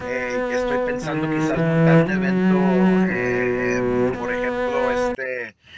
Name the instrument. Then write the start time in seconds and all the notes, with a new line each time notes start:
cello
0.00 B3
1.02 D#3
1.56 E3
2.05 F#3
3.10 B2
4.14 B3